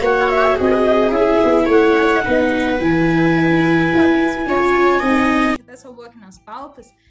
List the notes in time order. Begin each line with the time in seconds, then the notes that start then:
0.00 A#3 F#4 C#5 F#5
0.29 E5
0.56 C4 G#4 D#5
1.10 C#4 E4 E5
1.44 B3
1.65 A3 C#5 F#5
2.22 B3 D#4 B4
2.79 E3 E4 G#5
3.94 E4
4.46 C#4 F4 C#5
4.99 C4 D#4 D#5